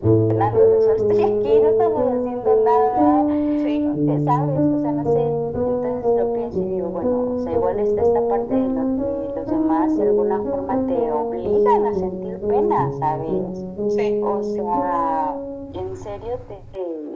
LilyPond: \new Staff \with { instrumentName = "tuba" } { \time 4/4 \tempo 4 = 122 a,4 a4 gis4 a4 | b4 a4 d'2 | d4~ d16 d'4 ais4 b8.~ | b16 ais4 fis4 b4 ais8 gis16~ |
gis16 ais4 c'4 cis'4 dis'8.~ | dis'16 gis4 cis'8 c'8 ais4 gis8.~ | gis16 fis4 gis8. cis4 fis4 | gis2 cis'2 | }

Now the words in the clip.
O sea, solo estoy aquí, no estamos haciendo nada, sí. Eh, ¿sabes? O sea, no sé. Entonces lo pienso y digo, bueno, o sea, igual está esta parte de lo que los demás de alguna forma te obligan a sentir pena, ¿sabes? Sí. O sea, en serio te,